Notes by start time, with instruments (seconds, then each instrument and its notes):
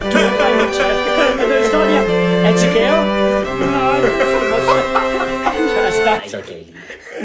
0.00 cello G3, viola G4, violin B4 D5
0.34 cello A3
0.66 cello B3, violin D5 G5
1.37 cello A3, viola A4, violin C5 E5
1.71 cello G3
2.06 cello F3, violin D5
2.74 cello G3, viola G4, violin B4
3.44 cello C3, violin C5 E5
4.11 cello C4
4.50 cello C3
4.83 cello C4
5.52 cello B3, viola A4, violin F#5
5.88 cello A3